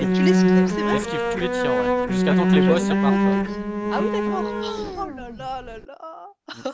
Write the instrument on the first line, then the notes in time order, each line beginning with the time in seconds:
cello
0.00 F#3
0.69 G#3
1.02 A#3
1.39 B3
2.08 F#3
2.76 G3
3.45 G#3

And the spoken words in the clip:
les- tu l'esquives, c'est vrai J'esquive tous les tirs, ouais. Jusqu'à Ouais. temps que Ah, les boss mal partent. ouais. Ah oui, d'accord. Ah. Oh là là là là.